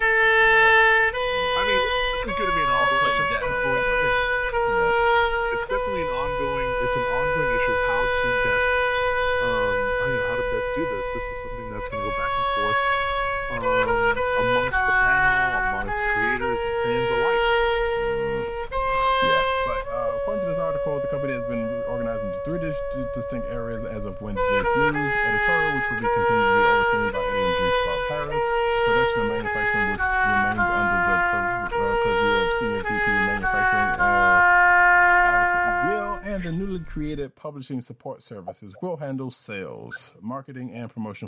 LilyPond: \new Staff \with { instrumentName = "oboe" } { \time 4/4 \tempo 4 = 53 a'4 b'4 cis''4 b'4 | ais'4 b'2.~ | b'2~ b'8 cis''4. | b'16 ais'16 b'8 fis'4 gis'8 ais'4.~ |
ais'8 c''4 cis''2~ cis''8~ | cis''4. b'16 ais'16 gis'4 ais'4 | b'4 ais'4 gis'8 fis'8 f'4 | ais'4 gis'8 fis'8 f'2 | }